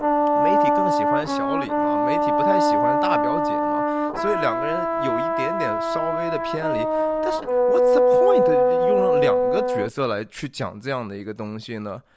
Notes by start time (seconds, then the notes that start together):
0.00 D4
1.26 C#4
1.67 D4
4.15 E4
6.60 D#4
7.43 B3